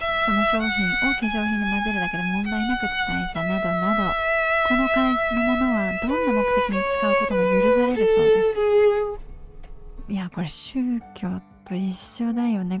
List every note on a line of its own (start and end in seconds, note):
0.00 0.60 E5
0.60 1.21 F#5
1.21 2.44 G#5
2.44 3.34 F#5
3.34 6.09 E5
6.09 6.70 B4
6.72 7.30 C#5
7.30 7.91 B4
7.95 8.54 A4
8.54 9.16 G#4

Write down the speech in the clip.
その商品を化粧品に混ぜるだけで問題なく伝えたなどなど、この会社のものはどんな目的に使うことも許されるそうです。いや、これ宗教と一緒だよね。